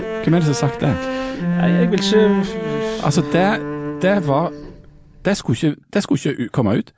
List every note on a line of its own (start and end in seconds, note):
0.00 0.27 A3
0.29 0.81 A#3
0.81 1.35 C4
1.39 1.93 F3
1.94 2.46 G3
2.46 3.00 A3
3.00 4.63 D3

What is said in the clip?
Hvem er det som har sagt det? Jeg, jeg vil ikke Altså, det, det var det skulle, ikke, det skulle ikke komme ut.